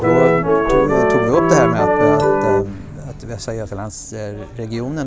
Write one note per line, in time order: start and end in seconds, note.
0.00 0.44 E3
0.00 0.41 B3
0.00 0.43 G#4
0.00 0.46 E5
0.41 0.66 A3
0.41 0.63 C#4
0.41 0.88 E4
0.48 0.88 C#5
0.67 0.87 G3
0.67 0.88 B3
0.87 1.31 F#3
0.87 1.32 A3
0.87 1.32 F#4
0.87 1.32 D5
1.32 1.76 E3
1.32 1.76 E4
1.32 1.75 G4
1.32 1.77 C#5
1.75 1.98 F#3
1.75 2.64 D4
1.75 2.41 A4
1.75 2.20 D5
1.98 2.20 D3
2.20 2.66 G3
2.20 2.65 B4
2.46 2.68 G4